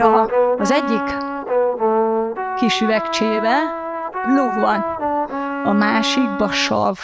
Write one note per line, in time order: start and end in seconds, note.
0.00 0.29 A3
0.29 0.58 B3
0.58 1.46 C#4
1.47 1.77 B3
1.77 2.36 A3
2.36 2.94 F#4
2.94 4.12 E4
4.13 4.71 F#4
4.71 4.99 E4
4.99 5.28 D4
5.29 6.76 C#4